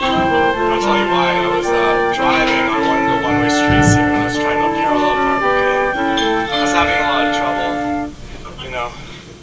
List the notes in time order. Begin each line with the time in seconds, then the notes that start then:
0.00 C4 E4 C5 G5
0.28 A#3
0.52 A3 F4 A5
0.79 G3 A#4
1.07 F3 C5
1.34 A4
1.61 A#3 D5 G5
2.15 C4 E4 C5
2.45 A#4
2.68 C#4 A4 A5
3.22 D4 F#5
4.32 D3 A5
4.59 E4
4.85 D4 F#4 D5
5.13 C#4
5.38 B3 G4 G5
5.93 C#4 E4 A4
6.19 A3
6.47 D4 F5